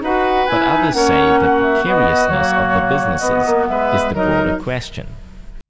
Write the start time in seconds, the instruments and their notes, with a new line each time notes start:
0.00 bassoon D#4, clarinet F#4, oboe B4, flute F#5
0.47 bassoon E4, clarinet E4, flute G#5
0.69 clarinet D#4
0.92 bassoon A#3, clarinet C#4, oboe C#5, flute F#5
1.40 oboe F#4
1.61 flute E5
1.81 clarinet B3, bassoon B3
1.88 flute D#5
2.29 bassoon F#3, clarinet A#3, flute C#5
3.19 bassoon B3, clarinet B3, flute D#5
3.46 bassoon A#3
3.67 bassoon G#3, oboe B4, flute E5
4.13 bassoon F#3, clarinet D#4, oboe A#4, flute D#5